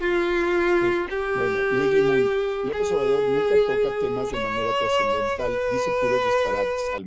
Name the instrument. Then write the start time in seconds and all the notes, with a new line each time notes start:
violin
0.00 F4
1.09 G4
2.72 G#4
4.32 C#5
5.38 B4